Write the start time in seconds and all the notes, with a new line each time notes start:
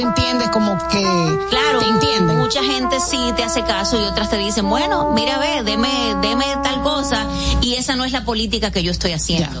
0.02 E4
1.03 F4
1.26 G4
1.51 A4
2.56 G4
2.82 F4
3.08 E4
4.61 D4
5.63 C#4